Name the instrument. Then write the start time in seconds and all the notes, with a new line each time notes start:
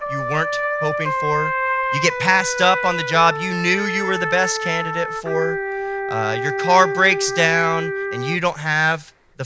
trumpet
0.00 D5
1.04 C5
2.08 B4
3.14 A4
5.25 G4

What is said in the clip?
you weren't hoping for, you get passed up on the job you knew you were the best candidate for, uh, your car breaks down and you don't have the